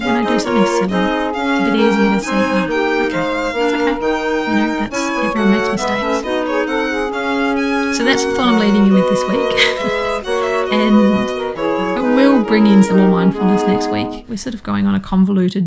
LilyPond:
<<
  \new Staff \with { instrumentName = "violin" } { \time 4/4 \tempo 4 = 135 f''8 dis''8 cis''4 dis''4 f''4 | g''4 gis''4 g''4 f''4~ | f''4 g''2 gis''4 | fis''4 e''4 dis''8 cis''8 fis''4 |
f''4 gis''4 fis''2 | dis''2 e''4 fis''8 e''8 | dis''2 cis''4 b'4 | ais'2 gis'2 | }
  \new Staff \with { instrumentName = "saxophone" } { \time 4/4 gis'4 ais'4 gis'2 | ais'4 c''4 g'4 c''4 | ais'2. cis''4~ | cis''4 b'4 fis'8 gis'8 a'8 gis'8~ |
gis'2 fis'4 ais'4 | b'2. cis''4 | b'4. ais'8 gis'2~ | gis'4 g'4 dis'2 | }
  \new Staff \with { instrumentName = "clarinet" } { \time 4/4 cis'8 dis'8 f'4 dis'4 cis'4~ | cis'4 dis'2. | d'4 dis'2 e'4 | fis'4 b8 cis'8 dis'2 |
cis'2. fis'4~ | fis'2 gis'4 fis'4~ | fis'2 e'4 dis'4 | e'4 dis'8 cis'8 b2 | }
  \new Staff \with { instrumentName = "bassoon" } { \time 4/4 cis'8 c'8 ais4 c'4 cis'4 | ais4 c'4 ais4 gis4 | ais4 dis4 dis'4 cis'8 b8 | a4 gis8 a8 b4 c'4 |
cis'2 ais4 fis4 | b4 ais4 gis4 ais4 | b4 b,4 e8 fis8 gis4 | cis4 dis4 gis2 | }
>>